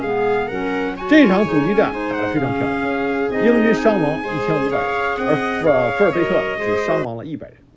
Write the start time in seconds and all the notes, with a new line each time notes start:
0.00 G#3 B3 G#4 F5
0.47 F#3 C#4 A#4 F#5
0.96 F#4 C#5 G#5
1.19 F4
1.44 G#3 D#4
1.69 C#4
1.91 D#4 C5
2.13 F#5
2.36 C#3 C#4 G#4 F5
2.82 C#4
3.30 C4 D#4 D#5
3.77 G#5
4.23 G#3 G#4 C5
4.69 C#4 C#5 F5
5.17 C4 D#5 F#5
5.64 C#4 C#5 F5
6.12 F#3 A#4 D#5
6.56 G#3 G#4 C5
6.84 F#4